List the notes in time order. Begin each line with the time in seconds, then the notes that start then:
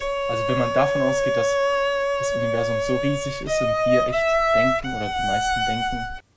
0.00 C#5
3.46 D#5
4.12 E5
4.83 F#5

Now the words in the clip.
Also wenn man davon ausgeht, dass das Universum so riesig ist und wir echt denken oder die meisten denken,